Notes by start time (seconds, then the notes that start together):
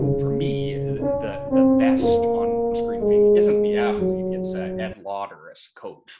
0.00 C#3
1.01 C#4
1.50 C4
2.01 A#3
3.00 G#3
3.98 F#3